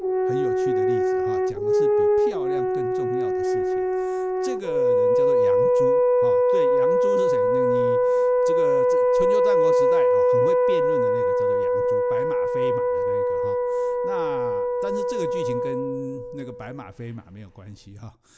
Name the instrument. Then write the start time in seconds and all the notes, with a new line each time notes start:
horn
0.00 F#4
1.55 G#4
2.31 F#4
4.63 B4